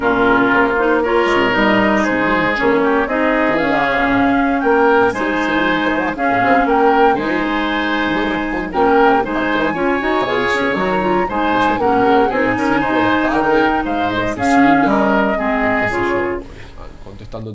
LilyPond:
<<
  \new Staff \with { instrumentName = "flute" } { \time 4/4 \tempo 4 = 117 ais'4. c''8 cis''4 dis''4 | c''4 cis''4 dis''4 f''4~ | f''4 g''4 gis''2 | f''4 g''4 gis''2~ |
gis''4 g''4 gis''2~ | gis''4 ais''4 gis''4 fis''4 | gis''2 g''4 f''8 dis''8 | f''4 dis''2 cis''4 | }
  \new Staff \with { instrumentName = "oboe" } { \time 4/4 f'2 ais'2 | gis'4. g'8 gis'2~ | gis'4 ais'4 c''2 | gis'4 ais'4 c''2~ |
c''4 ais'4 c''4 cis''4~ | cis''2 c''4 ais'4 | gis'8 ais'8 c''4 ais'4 c''4 | gis'4 ais'4 gis'2 | }
  \new Staff \with { instrumentName = "clarinet" } { \time 4/4 cis'4. dis'8 f'4 dis'4~ | dis'4 cis'4 dis'4 cis'4~ | cis'2 dis'2 | cis'2 dis'2~ |
dis'4 cis'4 dis'4 f'8 fis'8 | gis'4 fis'8 f'8 dis'4 cis'4 | dis'1 | cis'2 c'4 f'4 | }
  \new Staff \with { instrumentName = "bassoon" } { \time 4/4 ais,4 ais4. gis8 g4 | gis4 ais4 c'4 cis'4~ | cis'4 ais4 gis2 | cis'8 c'8 ais4 gis2~ |
gis4 ais4 gis4 cis'8 dis'8 | f'8 cis'8 fis4 gis4 ais4 | c'8 cis'8 dis'4 dis4 gis4 | cis'4 g4 gis4 cis4 | }
>>